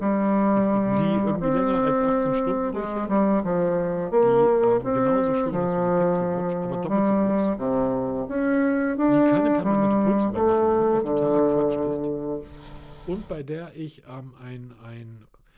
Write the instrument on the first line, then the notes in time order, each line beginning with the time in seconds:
bassoon
0.00 G3
1.39 C4
2.73 G#3
3.08 G3
3.43 F3
4.10 A#3
4.83 C4
5.51 F3
6.88 G3
7.57 C3
8.28 C#4
8.97 D4
9.63 G3
10.34 A3
11.03 D3